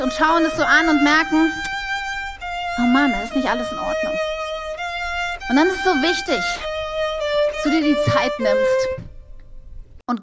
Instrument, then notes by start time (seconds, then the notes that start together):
violin
0.00 D#5
0.59 F5
1.17 G5
2.41 F5
3.30 D#5
4.77 F5
5.40 G5
6.27 F5
6.60 D#5
7.19 D5
7.53 D#5
7.65 F5
7.81 D5
8.39 C5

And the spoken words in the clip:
und schauen es so an und merken, oh Mann, da ist nicht alles in Ordnung. Und dann ist es so wichtig, dass du dir die Zeit nimmst und